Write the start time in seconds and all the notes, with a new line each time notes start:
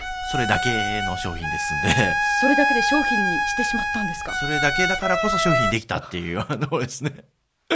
0.00 F#5
1.41 G#5
4.27 F#5
5.01 E5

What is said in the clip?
それだけの商品ですんで。それだけで商品にしてしまったんですか？それだけだからこそ商品できたっていうのですね。